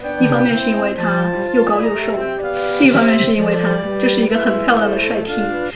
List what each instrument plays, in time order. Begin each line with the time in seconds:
0.00 cello B3, horn D4 D5, clarinet G5
0.49 cello C4, horn E4 C5
0.96 cello F3, horn F4, clarinet A5
1.34 cello G3
1.46 cello F4
1.71 cello E4, horn D5
1.81 clarinet A#5
1.91 cello A3, horn G4 E5
2.15 cello C4, clarinet G5
2.37 cello B3, horn D5, clarinet F5
2.88 cello C4, horn C5, clarinet E5
3.35 cello F3, horn A4, clarinet D5
3.82 cello G3, horn G4 B4
4.29 cello G#3, horn E4, clarinet E5
4.77 cello A3, horn A4, clarinet C5
5.27 cello D4, horn F4, clarinet F5
5.50 horn B4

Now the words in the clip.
一方面是因为她又高又瘦，另一方面是因为她就是一个很漂亮的帅 T。